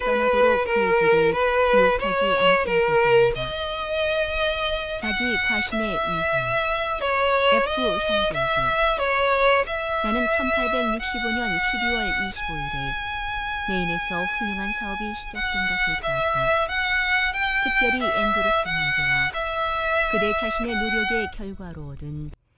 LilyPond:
\new Staff \with { instrumentName = "violin" } { \time 4/4 \tempo 4 = 90 b'4 ais'4 b'4 cis''4 | ais'4 dis''2~ dis''8 fis''8~ | fis''8 e''2 cis''4 dis''8~ | dis''8 e''4 cis''4 e''4.~ |
e''8 fis''2 gis''4.~ | gis''2. fis''4 | e''4 fis''4 g''4 e''4 | fis''4 e''2 fis''4 | }